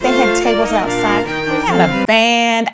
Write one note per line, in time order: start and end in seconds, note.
0.00 0.41 A3
0.00 0.63 F4
0.00 0.42 C5
0.00 0.44 F5
0.41 0.83 A#3
0.41 1.68 A#4
0.41 0.65 D5
0.63 0.83 D#4
0.63 0.86 D#5
0.83 1.25 A#2
0.83 1.25 D4
0.83 1.26 F5
1.26 1.67 D#3
1.26 1.45 D#4
1.26 1.68 G5
1.45 1.66 D4
1.67 1.88 F3
1.67 2.05 C4
1.67 1.89 A4
1.67 2.05 F5
1.90 2.05 G3
1.90 2.05 B4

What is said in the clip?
They had tables outside. We had a band.